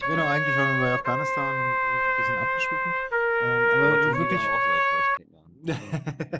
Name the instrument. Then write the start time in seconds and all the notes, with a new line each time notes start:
trumpet
0.00 C#5
1.04 C5
3.11 A#4
4.13 C#5